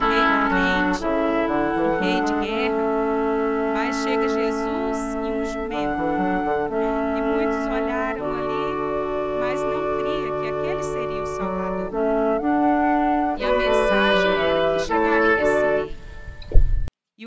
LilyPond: <<
  \new Staff \with { instrumentName = "flute" } { \time 4/4 \tempo 4 = 121 a'2 e''4 fis''4~ | fis''4 e''2.~ | e''2.~ e''8 fis''8~ | fis''4. e''2~ e''8~ |
e''8 d''2.~ d''8~ | d''1 | e''4 fis''2 d''4~ | d''4 e''4 cis''4 d''4 | }
  \new Staff \with { instrumentName = "oboe" } { \time 4/4 e'4 fis'4 a'2~ | a'1~ | a'1~ | a'1~ |
a'1~ | a'1~ | a'2. b'4~ | b'2 a'2 | }
  \new Staff \with { instrumentName = "clarinet" } { \time 4/4 cis'4. d'8 e'2 | d'4 cis'2.~ | cis'2.~ cis'8 d'8~ | d'4. cis'2~ cis'8~ |
cis'8 fis'2.~ fis'8~ | fis'1 | cis'4 d'2 fis'4 | g'2 e'4 fis'4 | }
  \new Staff \with { instrumentName = "bassoon" } { \time 4/4 a8 gis8 fis4 cis4 d8 e8 | fis8 gis8 a2.~ | a2.~ a8 d8 | e8 fis8 d8 a2~ a8~ |
a8 d2.~ d8~ | d2. fis4 | a4 d'2 b8 a8 | g8 fis8 e4 a4 d4 | }
>>